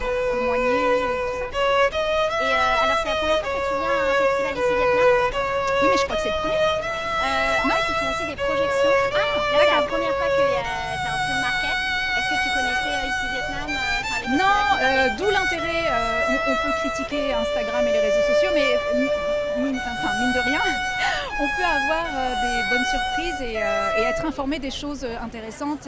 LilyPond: \new Staff \with { instrumentName = "violin" } { \time 4/4 \tempo 4 = 79 b'2 cis''8 dis''8 e''4 | dis''8 cis''4. b'4 cis''4 | dis''4 e''2 cis''4 | d''4 cis''4 fis''2~ |
fis''2 g''8 a''16 g''4~ g''16 | fis''8 e''2 d''4.~ | d''2 fis''2 | gis''4 fis''2 e''4 | }